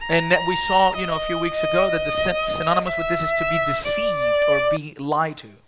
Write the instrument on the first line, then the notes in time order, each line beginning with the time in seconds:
violin
0.00 A#5
0.93 D#5
2.86 E5
3.84 D5